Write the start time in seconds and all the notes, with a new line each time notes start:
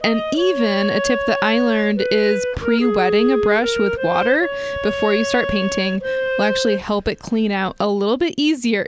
0.00 D#5
0.36 C#5
1.96 B4
2.60 A#4
2.79 G#4
3.59 A#4
3.96 C5
4.40 C#5
6.00 C5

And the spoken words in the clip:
And even a tip that I learned is pre wetting a brush with water before you start painting will actually help it clean out a little bit easier.